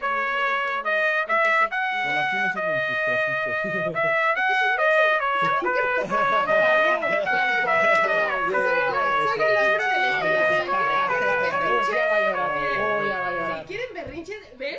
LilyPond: \new Staff \with { instrumentName = "trumpet" } { \time 4/4 \tempo 4 = 141 cis''2 dis''4 e''4 | fis''2 dis''2~ | dis''4~ dis''16 e''4 fis''4 dis''8.~ | dis''16 cis''4 b'4 cis''4 dis''8.~ |
dis''8 e''8 fis''4 e''4 dis''8 cis''8 | b'4 cis''4 dis''4 fis''4 | dis''4 cis''4 b'4 cis''4 | dis''4 cis''2. | }